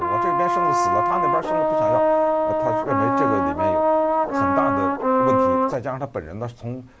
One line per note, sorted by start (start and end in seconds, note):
0.00 1.43 F4
1.44 2.85 D#4
2.85 3.56 C#4
3.56 4.27 D#4
4.28 4.99 C#4
5.01 5.72 C4